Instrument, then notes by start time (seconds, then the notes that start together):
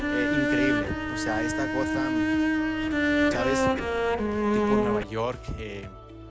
cello
0.00 D4
0.87 D#4
2.91 D4
3.35 C4
3.78 A#3
4.18 G#3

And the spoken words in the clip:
increíble. O sea, esta Gotham, ¿sabes? Tipo Nueva York